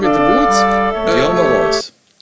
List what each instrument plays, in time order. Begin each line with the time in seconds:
0.00 bassoon D4, clarinet A4, oboe D5, flute F5
0.47 bassoon G3
0.91 bassoon A3, oboe C#5, flute E5
1.37 clarinet G4